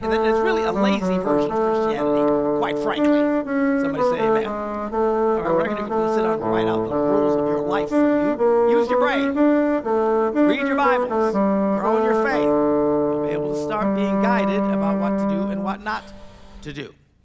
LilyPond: \new Staff \with { instrumentName = "bassoon" } { \time 4/4 \tempo 4 = 122 a4. g8 fis8 d8 a4 | d2 d'4 cis'4 | b8 a8 gis4 a4 e8 gis8 | a4 a,4 d2 |
d'4 ais4 b8 cis'8 d'4 | a4 d'8 cis'8 b8 a8 g4 | a4 d2. | g1 | }